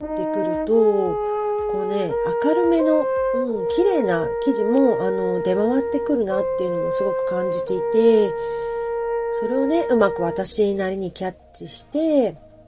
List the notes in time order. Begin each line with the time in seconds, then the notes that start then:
0.00 D#4
0.69 G#4
2.09 A#4
2.77 C5
3.49 A#4
6.28 C5
7.67 A#4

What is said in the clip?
てくると、こうね、明るめの、うん、綺麗な生地も、あの、出回ってくるなっていうのもすごく感じていて、それをね、うまく私なりにキャッチして、